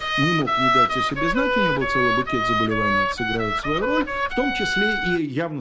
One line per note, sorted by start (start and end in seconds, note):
0.00 0.44 D#5
0.46 0.88 E5
0.88 1.11 D#5
1.15 1.34 C#5
1.34 1.79 B4
1.80 2.25 C#5
2.26 2.69 D#5
2.69 3.14 C#5
3.17 3.39 F#5
3.39 3.61 E5
3.63 3.81 D#5
3.81 4.03 B4
4.06 4.29 C#5
4.30 5.18 F#5